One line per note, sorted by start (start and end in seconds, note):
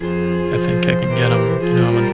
0.00 0.53 F2
0.00 1.06 F4
0.00 1.07 G#4
0.00 2.12 C5
0.55 1.08 F3
1.09 1.62 E3
1.09 1.61 G4
1.09 1.59 A#4
1.59 1.88 F3
1.59 2.12 F4
1.59 1.86 G#4
1.88 2.12 G3
1.88 2.12 A#4